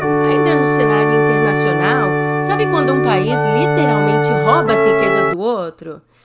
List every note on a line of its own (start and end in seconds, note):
0.00 4.66 D3
0.00 3.26 F#4
0.00 2.59 A4
0.00 3.28 D5
2.59 3.28 F#4
3.26 4.64 D4
3.26 4.98 A4
3.26 4.66 F#5
4.66 5.34 A3
4.66 5.34 C#4
4.66 5.34 E5
4.98 5.33 G4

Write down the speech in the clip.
Ainda no cenário internacional, sabe quando um país literalmente rouba as riquezas do outro?